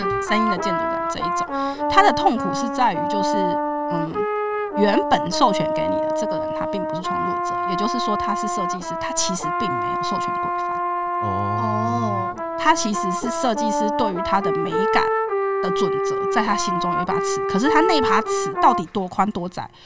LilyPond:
\new Staff \with { instrumentName = "trombone" } { \time 4/4 \tempo 4 = 102 g'8 f'8 e'4 f'8 cis'8 d'4 | cis'4 d'2 gis'4 | d'4 dis'2. | f'2. e'4 |
f'1~ | f'4 e'4 f'8 e'8 d'4 | e'8 g'8 a'4 g'2 | f'4 g'4 a'4 g'8 f'8 | }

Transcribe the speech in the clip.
声音的建筑展这一种，他的痛苦是在于就是嗯，原本授权给你的这个人他并不是创作者，也就是说他是设计师，他其实并没有授权规范。哦。哦，他其实是设计师对于他的美感的准则，在他心中有一把尺，可是他那把尺到底多宽多窄，